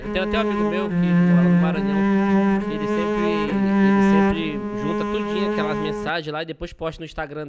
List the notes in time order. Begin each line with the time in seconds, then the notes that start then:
0.04 G#3
0.89 F3
1.74 G3
2.60 G#3
3.50 G3
4.34 G#3